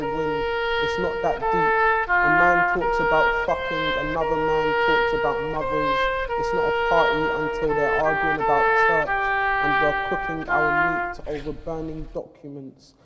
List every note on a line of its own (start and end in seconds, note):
0.00 1.40 A#4
1.40 2.07 A4
2.07 2.77 F4
2.80 3.47 A#4
3.47 4.17 C5
4.20 5.59 A#4
5.59 6.28 C5
6.28 7.68 A#4
7.68 8.03 A4
8.03 8.38 G4
8.38 9.06 A4
9.06 10.45 G4
10.47 11.17 F4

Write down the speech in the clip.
win. It's not that deep. A man talks about fucking, another man talks about mothers. It's not a party until they're arguing about church and we're cooking our meat over burning documents.